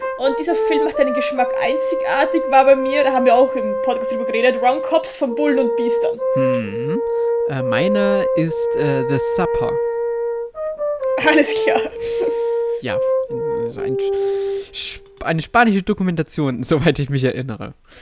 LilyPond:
\new Staff \with { instrumentName = "horn" } { \time 4/4 \tempo 4 = 131 c''8 ais'8 a'4 d''4 c''4~ | c''1~ | c''2.~ c''8 ais'8~ | ais'4. c''4 ais'4.~ |
ais'8 c''2 ais'4.~ | ais'2. dis''8 d''8 | c''8 ais'8 a'4 ais'2 | c''4 ais'4 g'2 | }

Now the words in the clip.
Und dieser Film macht deinen Geschmack einzigartig, war bei mir, da haben wir auch im Podcast drüber geredet, Wrong Cops von Bullen und Biestern. Mhm. Äh, meiner ist äh, The Supper. Alles klar. Ja, ein, ein, Sch- eine spanische Dokumentation, soweit ich mich erinnere.